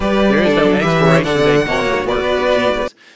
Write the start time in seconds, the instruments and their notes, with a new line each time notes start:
0.00 cello G3, viola G4, violin B4 D5
0.43 viola D4, violin A4
0.63 cello F#3
0.79 cello E3, viola G4, violin B4 E5
1.06 violin C#5
1.23 cello D3, viola A4, violin D5 F#5
1.66 cello A#3, viola F#4, violin C#5
2.05 cello B3, violin B4 D5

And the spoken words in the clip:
There is no expiration date on the work of Jesus.